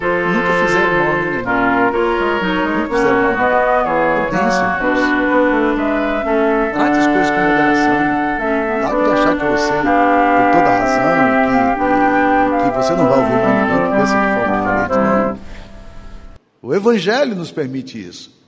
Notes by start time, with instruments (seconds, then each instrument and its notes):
0.00 bassoon F3, clarinet F4, oboe A4, flute C5
1.44 bassoon A#2, clarinet C#4, oboe F4, flute A#4
1.92 bassoon A#3, clarinet F4, oboe A#4, flute C#5
2.19 bassoon G#3
2.40 bassoon F#3, clarinet D#4
2.63 bassoon G#3
2.88 bassoon A#3, clarinet C#4, oboe F#4
3.32 clarinet B3, bassoon B3
3.39 flute D#5
3.84 bassoon E3, oboe G#4, flute C#5
4.30 bassoon F#3, clarinet A#3, oboe F#4
4.77 bassoon B2, clarinet D4, flute B4
5.30 bassoon B3
5.50 bassoon A3
5.75 bassoon G#3, oboe B4, flute E5
6.21 bassoon A3, clarinet C#4, oboe A4
6.70 bassoon D3, clarinet D4, flute F#5
8.37 bassoon A3, clarinet C#4, flute E5
8.66 clarinet B3
8.77 clarinet C#4
8.87 bassoon B3, clarinet D4, flute D5
9.09 oboe G4
9.36 bassoon D4, oboe F#4, flute A4
9.84 bassoon B3, oboe G4, flute F5
10.79 bassoon C4, flute E5
11.07 clarinet C4
11.52 flute F5
11.75 bassoon B3, clarinet D4, flute G5
12.51 flute F5
12.71 bassoon C4, clarinet C4, flute E5
12.98 bassoon B3
13.18 bassoon A3, oboe A4
13.42 bassoon G3
13.68 bassoon F3, flute D5
13.90 bassoon G3, oboe G4
14.42 bassoon G2, clarinet B3
14.64 oboe F4
14.87 bassoon C3, clarinet G3, oboe E4, flute C5